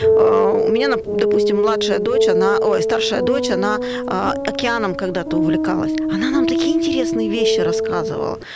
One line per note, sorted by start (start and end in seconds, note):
0.00 1.03 A3
1.06 2.10 G#3
2.10 3.13 A3
3.13 4.18 B3
4.23 5.25 C#4
5.25 6.31 D#4
6.32 7.34 E4
7.34 8.39 A3